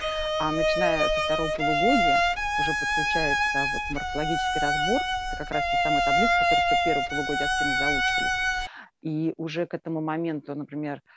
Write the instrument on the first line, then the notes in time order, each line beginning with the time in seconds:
violin
0.00 D#5
1.59 F5
2.36 G#5
3.95 F#5
5.51 F5
7.09 F#5